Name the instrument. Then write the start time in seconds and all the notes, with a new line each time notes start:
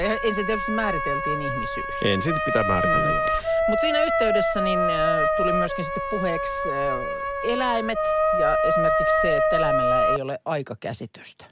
flute
0.02 C#5
2.27 D#5
3.43 E5
4.53 D#5
5.67 C#5
7.92 D#5